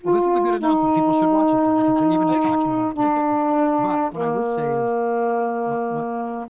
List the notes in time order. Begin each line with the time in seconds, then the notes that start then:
0.00 F4
0.58 D#4
2.93 D4
4.11 A#3